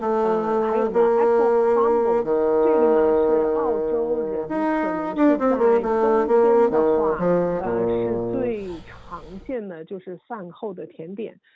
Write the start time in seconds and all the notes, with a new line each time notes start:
0.00 A3
0.93 A#3
2.23 D#3
4.48 D#4
5.15 D4
5.38 C4
5.58 A#3
5.82 A3
6.27 A#3
6.69 D#3
7.18 F3
7.62 A#2